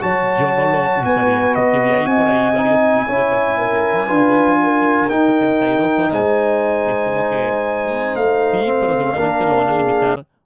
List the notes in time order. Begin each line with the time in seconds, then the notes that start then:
0.00 F#3 F#4 C#5 A5
1.04 B3 B4 G#5
1.54 D#5
2.05 C4 D#5 G#5
2.57 D#4
3.07 C#4 E4 C#5
3.57 A#4
4.06 D4 F4 B4
4.63 A#4
5.09 D#4 G5
6.11 G#3 C5 G#5
8.15 A3 F5
8.65 C4
9.14 A#3 D4 A#4
9.67 G#4